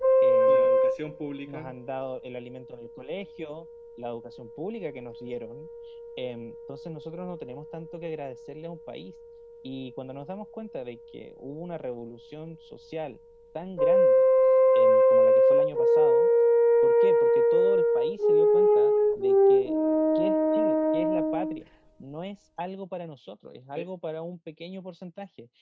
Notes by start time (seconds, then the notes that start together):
0.00 C5
0.97 A#4
13.77 C5
15.74 A#4
18.18 G#4
19.19 G4
19.65 D#4